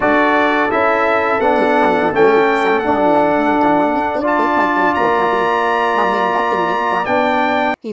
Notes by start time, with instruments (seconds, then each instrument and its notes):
0.00 tuba D4, trombone F#4, horn A4, trumpet D5
0.70 tuba C#4, trombone E4, trumpet E5
1.39 tuba B3, trombone D4, trumpet F#5
2.11 tuba A3, trombone C#4, trumpet G5
2.79 trombone D4, tuba D4, trumpet F#5
4.20 trombone F4, horn D5, trumpet A5
4.94 tuba A#3, trumpet A#5
7.05 tuba B3, trombone D4, trumpet G5